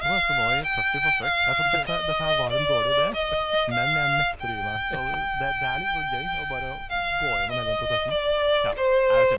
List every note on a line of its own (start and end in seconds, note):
0.00 0.62 F5
0.63 1.22 G5
1.22 1.84 F5
1.86 2.49 D#5
2.49 3.12 D5
3.13 3.70 D#5
3.70 4.33 F5
4.39 6.89 G5
6.89 7.49 F5
7.49 8.10 D#5
8.10 8.73 D5
8.76 9.37 C5